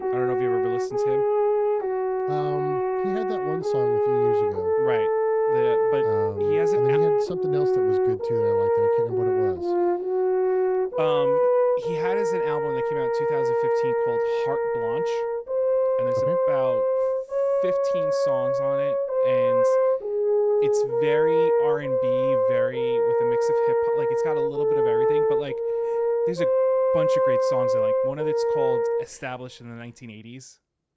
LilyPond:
\new Staff \with { instrumentName = "horn" } { \time 4/4 \tempo 4 = 66 fis'4 gis'4 fis'2 | gis'4 a'2 gis'4 | fis'4 ais'4 fis'8 f'8 fis'4 | b'4 ais'2.~ |
ais'4 c''2 cis''4~ | cis''4 c''4 gis'4 ais'4 | c''4 ais'2 a'4 | ais'4 c''2 ais'4 | }